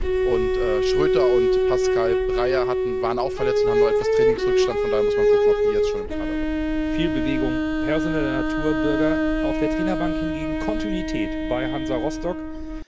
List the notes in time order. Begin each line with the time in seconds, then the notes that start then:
0.02 F#4
3.36 G#4
4.02 A4
4.37 F#4
4.69 G#4
6.09 D#4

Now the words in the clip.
und äh, Schröter und Pascal Breyer hatten, waren auch verletzt und haben noch etwas Trainingsrückstand, von daher muss man gucken, ob die jetzt schon im Kader sind. Viel Bewegung personeller Natur, Bürger auf der Trainerbank hingegen Kontinuität bei Hansa Rostock.